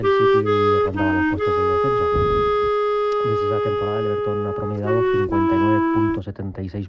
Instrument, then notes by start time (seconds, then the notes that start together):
clarinet
0.02 G4
0.43 G#4
0.94 D#4
1.36 G#4
4.83 F#4
5.28 E4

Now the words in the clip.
el City rondaba los puestos del descenso. Desde esa temporada, el Everton ha promediado 59.76